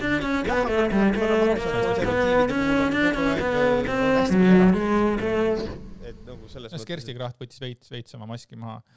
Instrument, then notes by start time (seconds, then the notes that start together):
cello
0.00 D4
0.22 C#4
0.47 B3
0.67 A3
0.91 G3
1.15 A3
1.56 A#3
2.04 B3
2.49 C#4
2.92 D4
3.14 C#4
3.39 B3
3.87 C4
4.29 F#3
4.73 G#3
5.20 A3